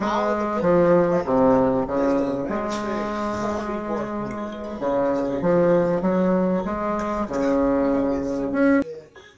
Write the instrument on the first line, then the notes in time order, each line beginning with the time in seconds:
bassoon
0.00 G#3
0.61 F3
1.25 C3
1.87 C#3
2.48 G#3
4.79 C#3
5.41 F3
6.01 F#3
6.64 G#3
7.28 C#3
8.52 C#4